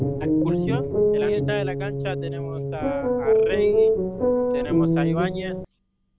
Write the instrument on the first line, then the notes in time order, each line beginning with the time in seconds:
tuba
0.00 C#3
0.21 D#3
0.44 F3
0.66 C#3
0.92 G#3
1.37 C#3
2.82 C#4
3.02 B3
3.24 A3
3.51 G#3
3.72 A3
3.95 F#3
4.20 B3
4.70 E3
5.17 F#3